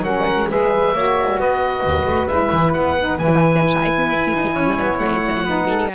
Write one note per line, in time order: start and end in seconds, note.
0.00 0.45 F#3
0.00 0.49 C#4
0.00 0.48 A#4
0.00 0.48 F#5
0.49 0.92 G#3
0.49 0.94 G#4
0.49 0.94 B4
0.49 1.40 E5
0.92 1.37 A#3
0.92 2.29 F#4
0.92 1.39 C#5
1.38 1.83 B3
1.38 4.54 B4
1.38 2.27 D#5
1.84 2.06 D#2
2.06 2.27 A3
2.27 2.50 G#3
2.27 2.97 E4
2.27 2.72 E5
2.52 2.74 E3
2.73 3.19 B3
2.73 3.18 F#5
2.99 3.18 D#4
3.18 4.09 E3
3.18 5.44 E4
3.18 4.98 G#5
4.09 4.32 E4
4.33 4.55 D#4
4.54 4.77 C#4
4.54 5.44 C#5
4.78 4.99 B3
4.98 5.44 A3
4.98 5.88 F#5
5.44 5.89 B3
5.44 5.90 D#4
5.44 5.66 B4
5.68 5.90 A4